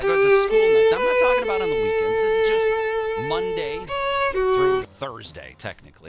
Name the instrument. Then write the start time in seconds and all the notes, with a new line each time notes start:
violin
0.01 G4
0.49 A4
0.95 B4
1.43 A4
3.88 C#5
4.34 F#4